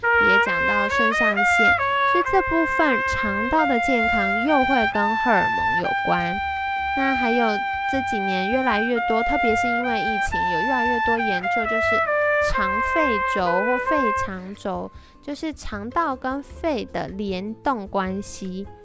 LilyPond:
\new Staff \with { instrumentName = "trumpet" } { \time 4/4 \tempo 4 = 134 ais'4 c''4 cis''8 dis''8 f''4 | cis''4 c''2. | f''2 g''4 a''4~ | a''4 g''2.~ |
g''1 | f''2 g''4 a''4~ | a''4 g''8 f''8 e''4 d''4 | c''2 b'4 c''4 | }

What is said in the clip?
也讲到肾上腺，所以这部分肠道的健康又会跟荷尔蒙有关。那还有这几年越来越多，特别是因为疫情，有越来越多研究，就是肠肺轴或肺肠轴，就是肠道跟肺的联动关系。